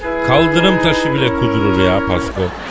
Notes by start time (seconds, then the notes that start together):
0.00 E4 G#4 B4
0.54 D#4
1.16 C#4 A#4 C#5